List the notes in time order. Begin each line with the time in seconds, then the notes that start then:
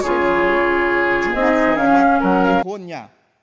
0.00 C#3 F4 G#4 C#5
1.33 C4 D#4 D#5
1.76 C#4 F5
2.20 F#3 A#4 F#5
2.44 F5